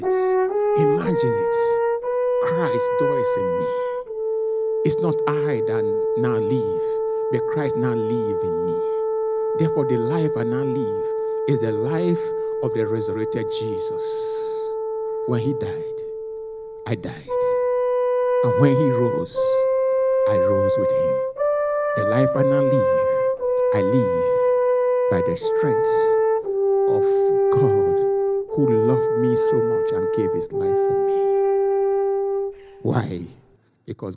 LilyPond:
\new Staff \with { instrumentName = "horn" } { \time 4/4 \tempo 4 = 59 fis'8 gis'8 ais'4 b'2 | a'1~ | a'1~ | a'1~ |
a'4 b'2 c''4~ | c''4 d''4 c''4 b'4~ | b'4 a'4 g'2 | a'2 g'2 | }